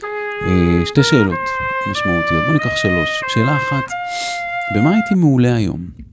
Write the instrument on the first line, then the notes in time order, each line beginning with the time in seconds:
trumpet
0.02 G#4
0.95 A#4
1.31 C5
1.94 D5
2.58 D#5
3.22 C5
3.89 F5